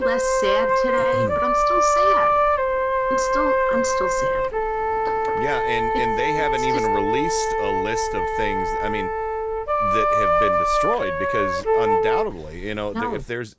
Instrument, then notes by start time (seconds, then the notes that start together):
flute
0.00 C5
1.28 D5
2.57 C5
4.51 A4
9.67 D5
10.98 C#5
11.65 A4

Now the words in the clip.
less sad today, but I'm still sad. I'm still I'm still sad. Yeah, and and they haven't even released a list of things. I mean, that have been destroyed because undoubtedly, you know, th- if there's